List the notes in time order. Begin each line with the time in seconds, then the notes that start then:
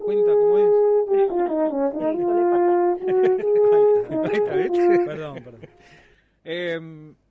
0.00 G#4
1.07 G4
1.30 F4
1.48 D#4
1.69 C#4
1.93 D#4
2.13 F4
3.00 F#4
3.39 G#4
4.09 D#4
4.26 G#4
4.51 F#4
4.68 F4